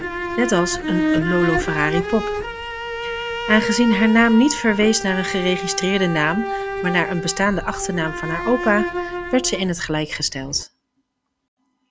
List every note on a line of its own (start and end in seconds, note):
0.00 0.80 F4
0.81 1.21 D#4
1.21 1.61 F4
1.62 2.02 G4
2.02 2.41 G#4
2.41 4.81 A#4
4.84 8.01 G4
8.01 9.61 F4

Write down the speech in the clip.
net als een Lolo Ferrari pop. Aangezien haar naam niet verwees naar een geregistreerde naam, maar naar een bestaande achternaam van haar opa, werd ze in het gelijk gesteld.